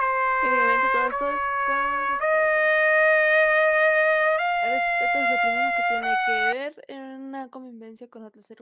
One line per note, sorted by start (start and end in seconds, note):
0.00 1.09 C5
1.11 2.20 C#5
2.20 4.38 D#5
4.38 6.01 F5
6.01 6.53 F#5